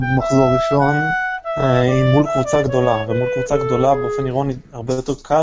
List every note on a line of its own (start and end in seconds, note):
0.00 0.19 G5
0.19 0.78 E5
0.78 1.40 F#5
1.43 1.84 E5
1.86 2.23 D5
2.23 2.44 E5
2.44 2.64 D5
2.67 3.07 C#5
3.07 3.48 B4
3.48 3.88 A4
3.88 4.29 G#4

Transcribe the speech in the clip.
במחזור ראשון אה, היא מול קבוצה גדולה, ומול קבוצה גדולה באופן אירוני הרבה יותר קל